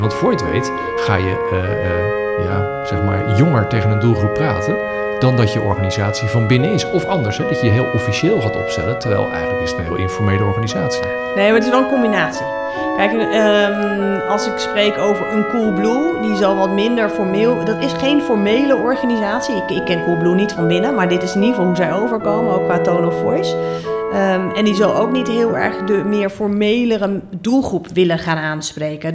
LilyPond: <<
  \new Staff \with { instrumentName = "trumpet" } { \time 4/4 \tempo 4 = 73 cis''2 dis''4 f''4~ | f''4 dis''2 e''4 | fis''4 dis''4 e''4 dis''4 | cis''4 dis''4 gis''4 a''4 |
gis''4 fis''4 e''4 fis''4 | gis''2. a''4 | gis''4 fis''2 e''4~ | e''4 cis''2 a'4 | }
  \new Staff \with { instrumentName = "horn" } { \time 4/4 gis'4 ais'4 c''4 cis''4~ | cis''4 c''2 cis''4~ | cis''4 b'4 cis''4 b'4 | ais'4 b'4 dis''4 cis''4 |
b'8 e''8 cis''2 b'4~ | b'2. cis''4 | gis'4 cis''4 b'8 fis'8 gis'4~ | gis'4 a'4 gis'4 fis'4 | }
  \new Staff \with { instrumentName = "trombone" } { \time 4/4 f'2 gis'2~ | gis'1 | fis'1~ | fis'2 gis'8 fis'8 e'8 fis'8 |
gis'4 a'4 gis'4 fis'4 | e'1~ | e'2 dis'4 b4~ | b4 e'4 cis'2 | }
  \new Staff \with { instrumentName = "tuba" } { \time 4/4 cis'8 c'8 ais4 gis4 cis8 dis8 | f8 fis8 gis2 cis'4 | ais4 b4 ais4 b4 | fis4 b4 c'4 cis'8 dis'8 |
e'8 cis'8 a8 b8 cis'4 dis'4 | e'4 e4 e'8 dis'8 cis'4 | b4 a4 b4 e4~ | e4 a4 f4 fis4 | }
>>